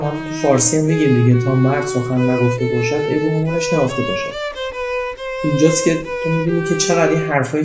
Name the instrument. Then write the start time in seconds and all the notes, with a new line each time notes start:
violin
0.02 D#4
0.87 G#4
1.31 F#4
2.16 B4
2.58 A4
3.45 B4
3.88 C#5
4.31 D5
4.55 C5
4.71 B4
5.17 C5
6.04 B4
6.47 G4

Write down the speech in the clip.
حتی تو فارسی هم میگیم دیگه تا مرد سخن نگفته باشد ای به هنرش نهفته باشد. اینجاست که تو می‌بینی که چقدر این حرفایی